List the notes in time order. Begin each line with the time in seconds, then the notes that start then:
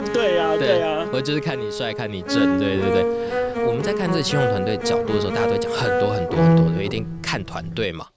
0.00 G#3
2.26 C#4
2.81 A#3
3.29 B3
3.53 A#3
3.81 G#3
4.05 F#3
4.29 B3
4.80 A#3
5.08 G#3
5.29 A#3
5.80 B3
6.35 E3